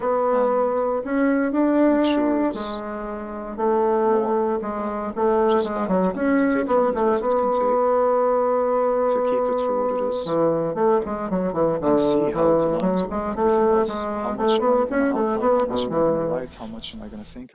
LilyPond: \new Staff \with { instrumentName = "bassoon" } { \time 4/4 \tempo 4 = 117 b2 cis'4 d'4~ | d'4 gis2 a4~ | a4 gis4 a4 gis8 fis8 | cis'4 b8 a8 b2~ |
b1 | e4 a8 gis8 fis8 e8 d4 | e4 fis8 gis8 a4 gis4 | a8 b8 cis'8 a8 b8 b,8 e4 | }